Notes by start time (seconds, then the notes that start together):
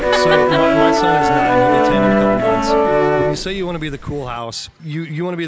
0.00 B3 F#4 B4 D5
0.47 C#4 E4 E5
0.72 A4
0.95 D4 F#5
1.22 C#4
1.46 B3 B4
1.66 A3
1.91 G3 E5
2.40 A3 C#4 A4
2.66 D5
2.85 D3 F#4